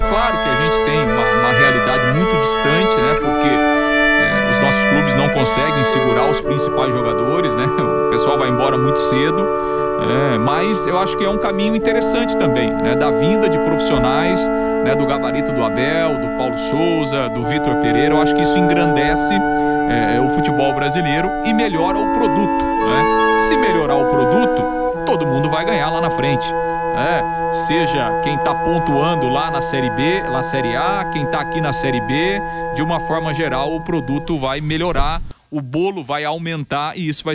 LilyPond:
<<
  \new Staff \with { instrumentName = "flute" } { \time 4/4 \tempo 4 = 56 e''2. fis''8 e''8~ | e''2 d''2~ | d''2. e''4~ | e''1~ |
e''16 fis''2.~ fis''8.~ | fis''16 a''2 fis''4 gis''8.~ | gis''1~ | gis''1 | }
  \new Staff \with { instrumentName = "oboe" } { \time 4/4 cis''4 d''4 cis''4 d''4~ | d''4 cis''4 a'2~ | a'1~ | a'1~ |
a'1~ | a'4~ a'16 cis''4 b'4.~ b'16~ | b'1~ | b'1 | }
  \new Staff \with { instrumentName = "clarinet" } { \time 4/4 a'4 b'4 a'2 | b'4 a'8 g'8 fis'2~ | fis'2. cis'4~ | cis'1~ |
cis'16 d'2.~ d'8.~ | d'16 e'2 dis'4 e'8.~ | e'1~ | e'1 | }
  \new Staff \with { instrumentName = "bassoon" } { \time 4/4 a4. gis8 a4 d'4 | g4 a4 d2~ | d2. a4~ | a1~ |
a16 d2. d'8.~ | d'16 cis'4 a4 b4 e8.~ | e1~ | e1 | }
>>